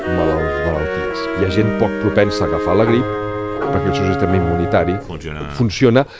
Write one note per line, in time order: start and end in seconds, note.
0.00 0.73 B3
0.00 0.36 D#4
0.00 0.36 F#4
0.00 0.74 D#5
0.36 0.72 F4
0.36 0.72 G#4
0.73 1.45 F#3
0.73 1.09 F#4
0.73 2.18 A#4
0.73 1.46 C#5
1.09 1.45 E4
1.46 2.14 G3
1.46 3.61 D#4
1.46 1.82 D#5
1.83 2.17 C#5
2.14 2.86 G#3
2.14 5.07 G#4
2.14 3.61 C5
2.89 3.62 G#2
3.61 4.31 C#3
3.61 5.05 C#4
3.61 5.06 F5
4.31 5.03 G#2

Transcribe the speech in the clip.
malal malalties. Hi ha gent poc propensa a agafar la grip perquè el seu sistema immunitari funciona, funciona